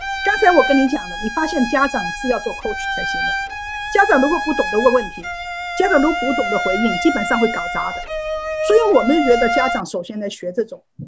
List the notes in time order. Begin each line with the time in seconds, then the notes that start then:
0.00 G5
0.87 G#5
2.62 G5
3.49 G#5
5.23 F5
8.07 D#5
8.94 F5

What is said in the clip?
刚才我跟你讲的，你发现家长是要做 coach 才行的。家长如果不懂得问问题，家长如果不懂得回应，基本上会搞砸的。所以我们是觉得家长首先来学这种